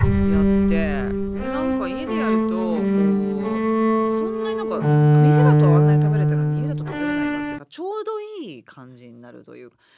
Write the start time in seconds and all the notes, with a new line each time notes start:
0.01 G3
1.39 C4
2.07 A3
2.75 G3
3.43 A3
4.81 D3
6.92 D4